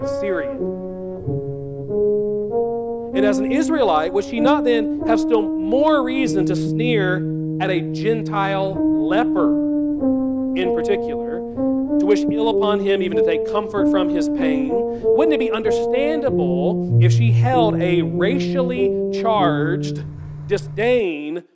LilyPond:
\new Staff \with { instrumentName = "tuba" } { \time 4/4 \tempo 4 = 96 cis'4 fis4 cis4 gis4 | ais4 c'4 cis'4 d'4 | dis'2 dis2~ | dis2 dis'4 d'4 |
c'4 ais4. c'8 d'4 | g4 a4 d'4 c'8 ais8 | a4 ais4 f4 ais,4 | e4 f4 g4 d4 | }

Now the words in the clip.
Syrian? And as an Israelite, would she not then have still more reason to sneer at a Gentile leper in particular? To wish ill upon him, even to take comfort from his pain? Wouldn't it be understandable if she held a racially charged disdain